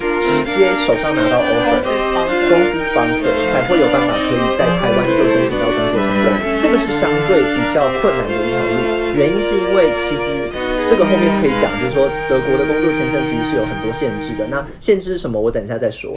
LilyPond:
<<
  \new Staff \with { instrumentName = "violin" } { \time 4/4 \tempo 4 = 131 ais'4 f''4 g''2 | dis''4 f''4 g''4 f''4~ | f''4 dis''4 d''4 c''4 | d''4 e''2 f''4~ |
f''4 e''4 f''2 | d''2. dis''4~ | dis''4 f''4 g''2~ | g''1 | }
  \new Staff \with { instrumentName = "violin" } { \time 4/4 f'4 ais'4. c''8 d''4 | c''4. ais'4. c''4 | d''4. c''4 b'4 a'16 g'16 | fis'4 b'4 a'2~ |
a'8 ais'8 c''2. | ais'2. fis'8 gis'8 | ais'4 b'8 ais'2~ ais'8~ | ais'1 | }
  \new Staff \with { instrumentName = "viola" } { \time 4/4 d'8 c'8 d'4 dis'4 d'4 | g'4 f'4 dis'2 | d'4 dis'8 g'8 gis'8 g'16 f'16 e'4 | d'2 cis'4 d'4~ |
d'4 g'4 f'2~ | f'2. dis'4~ | dis'4. d'8 dis'2~ | dis'1 | }
  \new Staff \with { instrumentName = "cello" } { \time 4/4 ais8 a8 ais4 dis'4 b4 | c'4 d'4 dis'4 a4 | b4 c'4 f8 g8 a4 | b8 a8 g4 a4 d4 |
d'4 c'8 ais8 a2 | ais2. b4 | g4 gis8 ais8 dis2~ | dis1 | }
>>